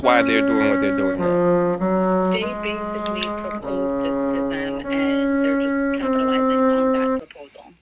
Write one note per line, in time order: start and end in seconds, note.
0.02 1.18 C#4
1.18 1.78 F3
1.79 2.39 F#3
2.40 3.60 G#3
3.62 4.82 C#3
4.82 6.00 C#4
6.00 7.19 C4